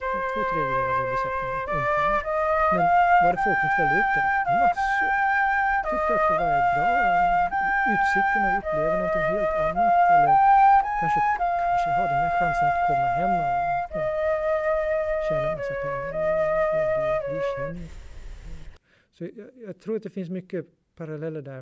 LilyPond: \new Staff \with { instrumentName = "flute" } { \time 4/4 \tempo 4 = 108 c''2. d''4 | dis''4 f''4 g''2 | f''8 g''2 dis''4 f''8~ | f''4. g''2 dis''8~ |
dis''4. f''4 g''4 gis''8~ | gis''8 f''2.~ f''8~ | f''4 dis''2. | cis''4 dis''2 cis''4 | }